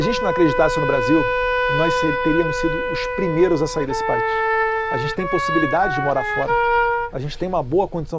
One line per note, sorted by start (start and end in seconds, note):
0.00 3.87 B4
3.88 5.17 A4
5.17 5.79 C#5
5.79 6.12 F#4
6.14 6.46 G#4
6.46 7.10 A#4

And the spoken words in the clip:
gente não acreditasse no Brasil, nós teríamos sido os primeiros a sair desse país. A gente tem possibilidade de morar fora. A gente tem uma boa condição